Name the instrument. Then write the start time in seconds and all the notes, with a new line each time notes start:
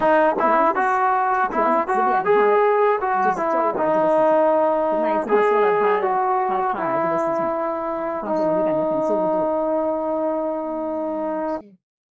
trombone
0.00 D#4
0.39 E4
0.75 F#4
1.51 E4
1.88 F#4
2.24 G#4
3.00 F#4
3.36 E4
3.77 D#4
5.28 G#4
6.02 F#4
6.77 E4
8.25 D#4